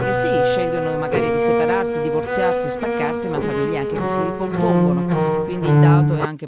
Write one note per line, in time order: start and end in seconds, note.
0.00 1.13 B3
1.15 2.26 A#3
2.26 2.79 B3
2.79 3.36 A#3
3.41 3.97 G#3
3.98 4.55 F#3
4.56 5.12 F3
5.12 5.65 D#3
5.65 6.22 D3